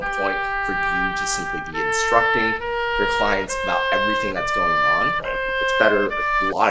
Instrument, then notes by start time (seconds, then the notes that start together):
oboe
0.00 G4
1.73 A4
2.60 A#4
3.47 C5
4.35 D5
5.23 C5
6.09 D5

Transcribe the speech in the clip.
point for you to simply be instructing your clients about everything that's going on Right. it's better a lot